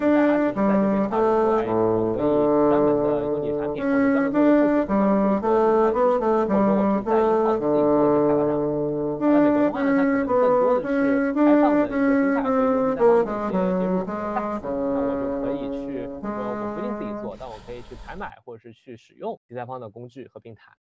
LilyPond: \new Staff \with { instrumentName = "bassoon" } { \time 4/4 \tempo 4 = 111 d'4 g4 a4 a,4 | d2. cis'4 | d'4 g4 a4 b8 a8 | g4 a4 d2~ |
d4 d'4 cis'4 b4 | cis'4 d'4 cis'4 c'4 | ais8 gis8 fis4 gis4 cis4~ | cis2 gis2 | }